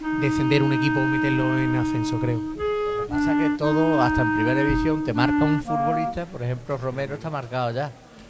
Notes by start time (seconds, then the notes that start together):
0.00 D#4
2.55 G#4
3.08 D4
3.59 D#4
5.11 D4
5.63 A#3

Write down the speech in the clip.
descender un equipo o meterlo en ascenso, creo. Lo que pasa es que todo, hasta en primera división, te marca un futbolista, por ejemplo, Romero está marcado ya